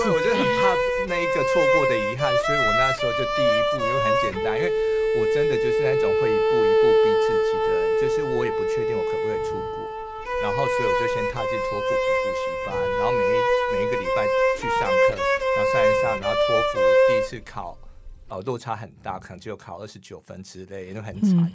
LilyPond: \new Staff \with { instrumentName = "violin" } { \time 4/4 \tempo 4 = 111 b'2 c''2 | d''8 e''4 d''4. cis''4 | a'1~ | a'1~ |
a'2. b'4~ | b'4 c''2~ c''8 b'8~ | b'2 c''4 ais'8 c''8 | cis''8 c''4. d''4 c''4 | }